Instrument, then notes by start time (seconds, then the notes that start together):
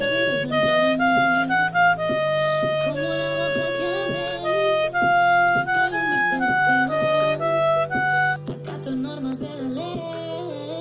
clarinet
0.00 C#5
0.50 D#5
0.98 F5
1.48 F#5
1.72 F5
1.96 D#5
2.94 C#5
4.42 D#5
4.92 F5
5.65 F#5
5.91 G#5
6.39 F#5
6.87 D#5
7.38 E5
7.89 F#5